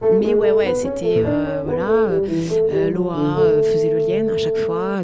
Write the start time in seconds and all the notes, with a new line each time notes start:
0.01 A3
0.23 G#3
0.42 A3
0.65 B3
0.83 C#4
1.02 A3
1.23 D4
1.44 C#4
1.68 B3
1.86 A3
2.07 G3
2.27 E3
2.48 A3
2.71 G3
2.93 F#3
3.13 D3
3.34 A3